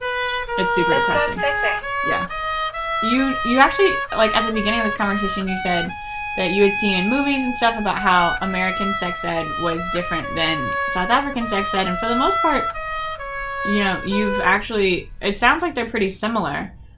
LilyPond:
\new Staff \with { instrumentName = "oboe" } { \time 4/4 \tempo 4 = 132 b'4 ais'2 gis'4 | cis''4 dis''4 e''4 dis''4 | cis''4 dis''4 cis''4 dis''4 | fis''4 gis''2.~ |
gis''4. fis''4 e''4.~ | e''8 dis''4 e''8 dis''8 cis''4.~ | cis''4 dis''4 e''2 | dis''4 cis''2 b'4 | }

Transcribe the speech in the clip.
it's super It's so depressing upsetting. yeah you you actually like at the beginning of this conversation you said that you had seen in movies and stuff about how american sex ed was different than south african sex ed and for the most part you know you've actually it sounds like they're pretty similar